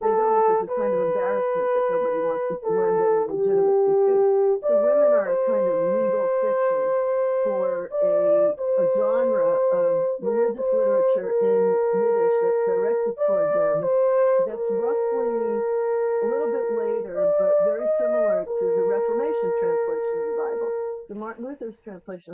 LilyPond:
\new Staff \with { instrumentName = "horn" } { \time 4/4 \tempo 4 = 91 a'4 b'2. | a'4 g'2 d''4 | c''1 | d''4 c''2~ c''8 ais'8 |
c''4 ais'2. | d''4 c''4 ais'2~ | ais'2 d''4 dis''4 | ais'1 | }